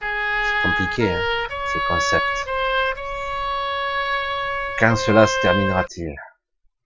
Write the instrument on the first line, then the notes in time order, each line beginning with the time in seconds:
oboe
0.01 G#4
0.99 A#4
1.49 C#5
2.45 C5
2.95 C#5
4.88 C5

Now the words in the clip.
C'est compliqué, hein, ces concepts. Quand cela se terminera-t-il?